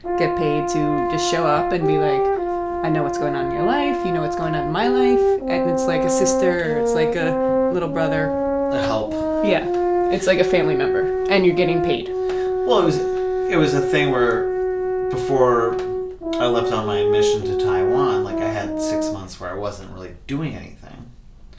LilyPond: \new Staff \with { instrumentName = "horn" } { \time 4/4 \tempo 4 = 100 f'2. g'4 | f'1 | g'4 c'2 ais4 | c'4 cis'2 dis'4 |
f'4 fis'2 f'4 | fis'1~ | fis'2. e'8 fis'8 | gis'4 fis'4. e'8 dis'4 | }